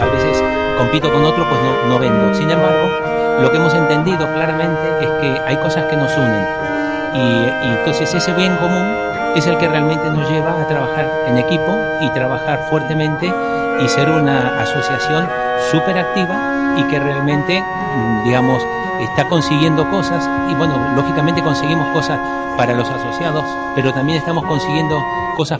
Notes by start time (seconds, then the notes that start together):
0.00 C4 D#4 G4 C5
0.50 G#4
1.00 A#3 F4 A#4 D5
1.51 G#3
2.02 G3 D#4 D#5
2.56 D#3
3.01 A#3 F5
3.56 D4
4.04 D#3 D#4 G5
6.08 D#4
6.61 D4
7.11 C4 C5
7.67 A#3
8.12 G#3 F5
9.14 A#3 D4 A#4
10.15 D#3 D#4 G5
13.21 A#3 C#4 F5
13.71 B4
14.23 C#5 F#5
14.75 F#4
15.25 B3 D#5 G#5
16.27 C#4 F4 C#5
17.29 F#3 F#4 A#5
17.78 G#3
18.33 A#3
18.81 F#3
19.33 C#4 F4 G#5
24.41 F#3 F#4 A#5
24.91 F4